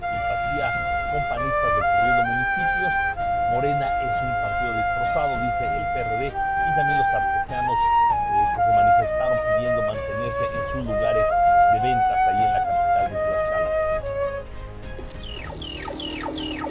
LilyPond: \new Staff \with { instrumentName = "flute" } { \time 4/4 \tempo 4 = 133 f''2. d''4 | f''4 g''2 f''4~ | f''1~ | f''2 g''2~ |
g''8 gis''8 ais''4 gis''4 f''4 | dis''2 cis''2 | dis''4 f''4 fis''2 | f''4 dis''2 cis''4 | }